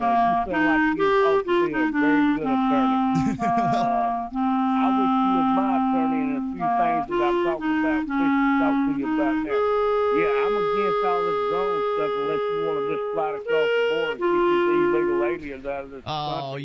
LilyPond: \new Staff \with { instrumentName = "clarinet" } { \time 4/4 \tempo 4 = 125 ais4 dis'4 g'4 f'8 dis'8 | d'4 c'2 ais4~ | ais4 c'2.~ | c'4.~ c'16 ais4 f'4 dis'16~ |
dis'8. cis'2 dis'4 gis'16~ | gis'1~ | gis'1 | ais'4. f'2~ f'8 | }